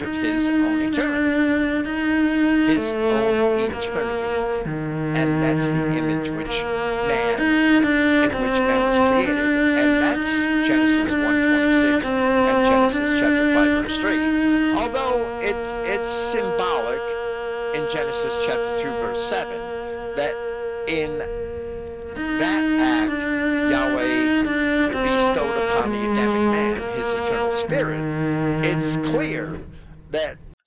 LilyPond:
\new Staff \with { instrumentName = "cello" } { \time 4/4 \tempo 4 = 65 dis'4 d'4 dis'4 a4 | ais4 dis2 ais4 | dis'8 d'8 c'4 d'4 dis'4 | d'4 c'4 d'4 dis'4 |
ais1~ | ais1 | dis'4 d'4 dis'8 d'8 c'8 ais8 | gis4 ais4 dis2 | }